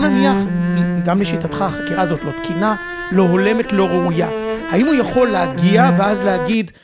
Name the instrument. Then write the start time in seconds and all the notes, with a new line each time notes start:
cello
0.00 G3
0.45 F3
1.22 E3
1.46 D3
1.69 D4
2.18 E4
2.68 F4
3.14 B3
3.64 C4
4.12 A3
4.59 E4
4.80 D4
5.09 C4
5.55 F3
6.02 B3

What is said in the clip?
נניח, גם לשיטתך החקירה הזאת לא תקינה, לא הולמת, לא ראויה. האם הוא יכול להגיע ואז להגיד,